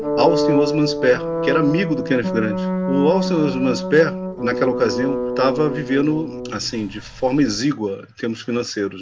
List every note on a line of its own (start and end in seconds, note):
0.00 1.09 D3
1.13 2.22 E3
2.22 4.35 F#3
4.35 6.54 B2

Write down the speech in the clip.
Austin Osman Spare, que era amigo do Kenneth Grant. O Austin Osman Spare, naquela ocasião, estava vivendo assim de forma exígua em termos financeiros,